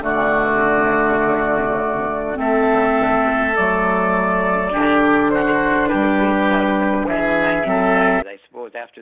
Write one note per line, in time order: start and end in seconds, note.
0.00 2.35 D3
0.00 2.35 A3
0.00 2.38 F#4
0.00 2.38 D5
2.35 3.56 A3
2.35 3.52 C4
2.35 4.72 A4
2.35 3.55 E5
3.55 4.74 F#3
3.55 4.70 A3
3.55 5.30 D5
4.70 5.91 D3
4.70 7.64 D4
4.70 5.31 G4
5.30 5.88 F#4
5.30 5.88 C5
5.88 7.06 G3
5.88 7.06 G4
5.88 7.05 B4
7.06 7.65 E3
7.06 7.67 G#4
7.06 8.22 E5
7.64 8.22 F#3
7.64 8.22 C4
7.64 8.22 A4